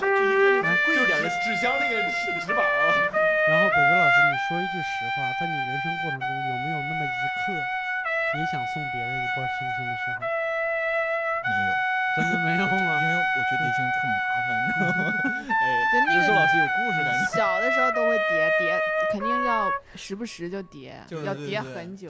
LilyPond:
\new Staff \with { instrumentName = "trumpet" } { \time 4/4 \tempo 4 = 97 g'4 d''4 f''2 | d''4 dis''4 f''4 g''4~ | g''2 fis''2~ | fis''4 e''8 fis''2~ fis''8~ |
fis''8 e''2 fis''4.~ | fis''1~ | fis''4 a''4 g''4 fis''4 | e''4 dis''2 cis''4 | }